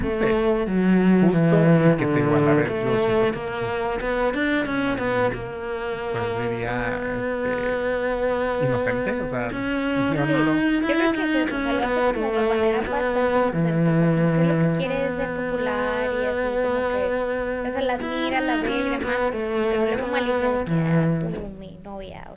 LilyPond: \new Staff \with { instrumentName = "cello" } { \time 4/4 \tempo 4 = 90 a4 fis4 e4 d4 | a4 ais4 b8 d'8 cis'8 b8 | ais2 b2~ | b2~ b16 cis'4 dis'8.~ |
dis'16 e'8 dis'8 cis'8 b8 a4 b8.~ | b16 e2 b4.~ b16~ | b2. e'8 dis'8 | cis'8 b8 a4 b4 e4 | }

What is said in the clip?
no sé, justo y que te digo, a la vez yo siento que pues es, pues diría, este, inocente, o sea, yo no lo... Yo creo que es eso, o sea, lo hace como de manera bastante inocente, o sea, como que lo que quiere es ser popular y así como que, o sea, la admira, la ve y demás, o sea, como que no le veo malicia de que ah, tú, mi novia, o